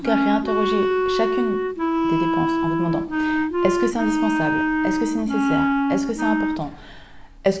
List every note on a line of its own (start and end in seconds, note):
0.00 0.43 C#4
0.43 1.75 F#4
1.75 3.07 E4
3.07 3.50 D#4
3.50 3.93 F4
3.94 5.25 D#4
5.25 6.13 C#4
6.14 6.58 D#4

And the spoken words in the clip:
cas réinterroger chacune des dépenses en vous demandant est-ce que c'est indispensable? Est-ce que c'est nécessaire? Est-ce que c'est important? Est-ce